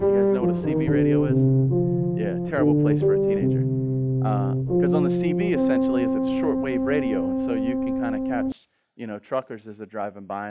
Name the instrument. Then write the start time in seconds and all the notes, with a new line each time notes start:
tuba
0.00 G3
0.41 F3
0.64 D#3
0.86 D3
1.28 C3
1.70 F3
2.56 D3
3.00 G3
3.40 C3
4.69 F3
5.53 C4